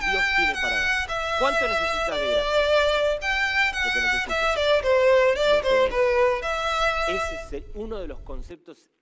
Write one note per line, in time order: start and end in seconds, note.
0.00 0.53 G5
0.53 1.07 F#5
1.08 2.11 E5
2.11 3.18 D5
3.21 3.73 G5
3.73 4.26 F#5
4.29 4.55 E5
4.55 4.82 D5
4.82 5.35 C5
5.35 5.62 D5
5.62 5.89 C5
5.90 6.41 B4
6.41 7.49 E5